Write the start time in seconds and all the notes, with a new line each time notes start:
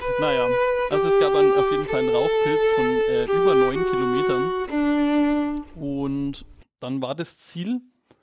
0.00 B4
0.90 G4
1.87 A4
3.26 G4
3.74 F#4
4.69 D4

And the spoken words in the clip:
Naja, also es gab ein, auf jeden Fall einen Rauchpilz von äh, über neun Kilometern. Und dann war das Ziel